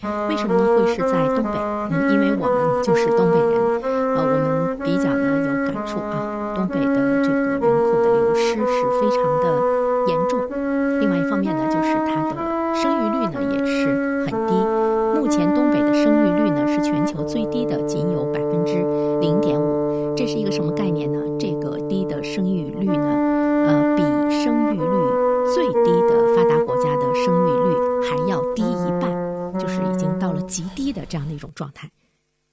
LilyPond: \new Staff \with { instrumentName = "bassoon" } { \time 4/4 \tempo 4 = 63 gis8 ais8 c'8 gis8 cis'8 b8 ais4 | c'4 cis'4 gis4 cis'4 | ais4 b2 cis'4 | dis'4 e'4 cis'4 a4 |
d'2 d2~ | d1 | d'2 b4 ais4 | b2 f4 fis4 | }